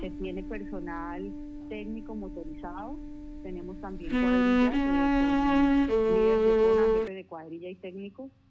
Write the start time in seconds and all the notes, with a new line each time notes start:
0.00 D4
4.11 B3
4.72 C#4
5.88 A3